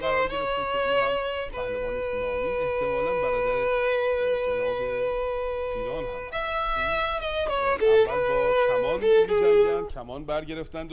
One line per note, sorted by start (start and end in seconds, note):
0.00 0.29 C5
0.29 1.49 C#5
1.52 6.31 B4
6.31 7.20 E5
7.20 7.48 D#5
7.48 7.78 C#5
7.80 8.08 A4
8.08 8.98 B4
9.01 9.28 A4
9.28 9.88 G#4